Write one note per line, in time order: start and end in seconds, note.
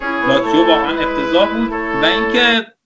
0.00 0.20 C#4
0.00 2.54 E4
0.00 0.42 G#4
0.00 0.84 C#5
0.20 0.41 B3
0.42 0.84 A3
0.42 0.87 A4
0.84 1.68 G#3
0.84 1.69 B4
0.84 1.71 B4
1.68 2.53 A3
1.68 2.54 A4
1.68 2.54 C#5